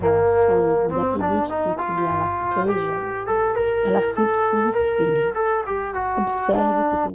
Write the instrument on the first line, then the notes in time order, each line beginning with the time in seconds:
trombone
0.00 A#3
0.89 C4
1.20 D4
1.49 D#4
1.77 F4
2.68 G4
3.26 A4
3.55 A#4
4.16 A4
4.74 A#4
5.34 A4
5.66 G4
5.94 F#4
6.55 D4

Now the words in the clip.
relações, independente com quem elas sejam, elas sempre são um espelho. Observe que tem